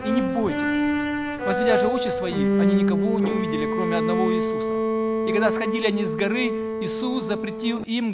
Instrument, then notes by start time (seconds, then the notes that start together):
double bass
0.00 C4
0.47 D4
1.39 B3
2.31 G3
3.26 A3